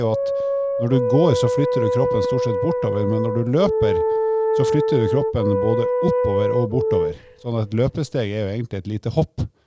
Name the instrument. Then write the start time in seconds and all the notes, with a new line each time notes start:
horn
0.00 C#5
0.89 B4
3.57 A4
5.35 B4
6.70 A4